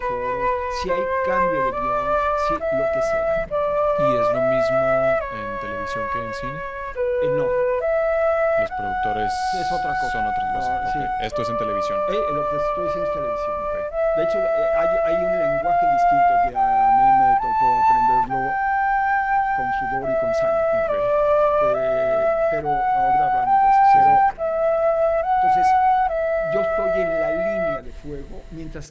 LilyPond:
\new Staff \with { instrumentName = "flute" } { \time 4/4 \tempo 4 = 69 b'4 c''4 d''4 e''4 | d''4 e''4 cis''2 | b'4 e''4 fis''2~ | fis''4 d''2. |
e''2 f''4 g''4 | a''4 g''2 e''4 | d''4 e''4 fis''4 g''4 | e''4 fis''4 e''2 | }